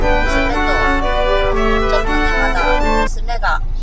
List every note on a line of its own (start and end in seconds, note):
0.00 0.26 B3
0.00 0.25 D4
0.00 0.52 B4
0.00 0.52 G5
0.25 0.49 C#4
0.25 0.51 E4
0.49 0.75 D4
0.49 1.26 F#4
0.49 1.03 A4
0.49 1.01 F#5
0.81 1.03 C#4
1.01 1.52 B3
1.01 1.54 B4
1.01 1.52 D5
1.26 2.02 G4
1.52 2.03 A3
1.52 1.80 C#5
1.52 2.06 E5
1.81 2.03 B4
2.03 2.31 D4
2.03 2.30 F#4
2.03 2.54 A4
2.03 2.56 F#5
2.30 2.55 C4
2.30 2.56 E4
2.55 2.81 B3
2.55 3.07 D4
2.55 2.82 B4
2.55 2.80 G5
2.80 3.07 A3
2.80 3.07 C5
2.80 3.05 A5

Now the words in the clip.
娘とあのちょっとねまだ娘が